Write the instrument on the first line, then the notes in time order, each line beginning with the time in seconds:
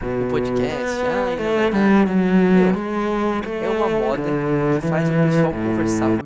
cello
0.01 B2
0.69 B3
1.38 A3
1.72 G3
2.07 F#3
2.74 G#3
3.45 A3
4.16 D3
4.82 E3
5.51 A2